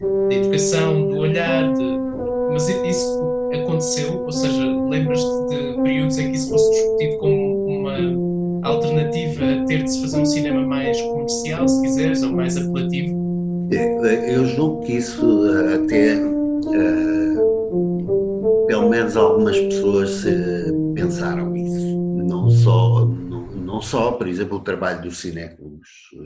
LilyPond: \new Staff \with { instrumentName = "tuba" } { \time 4/4 \tempo 4 = 83 g2 c'4 b4~ | b2 c'4 b4 | c'4 a4 g4 f4 | ais4 c'4 d'8 c'8 ais4 |
c'4 f2 ais4~ | ais4 dis'4 d'4 dis'4 | a8 f8 g8 a8 ais8 a8 g4 | f8 dis8 f2 ais,4 | }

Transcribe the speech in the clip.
de educação, do olhar, de... mas isso aconteceu, ou seja, lembras-te de períodos em que isso fosse discutido como uma alternativa a ter de se fazer um cinema mais comercial, se quiseres, ou mais apelativo? É, eu julgo que isso eh, até, uh, pelo menos algumas pessoas pensaram isso. Não só, não, não só, por exemplo, o trabalho dos cineclubes,